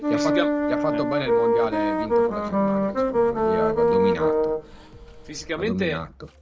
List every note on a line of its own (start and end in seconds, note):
0.00 1.25 D4
1.25 1.67 A#3
1.71 2.08 D#4
2.08 2.29 A#3
2.30 2.50 G#3
2.50 2.92 G3
2.94 3.12 C4
3.12 3.33 A#3
3.34 3.74 A3
3.74 4.16 A#3
4.17 4.59 D#3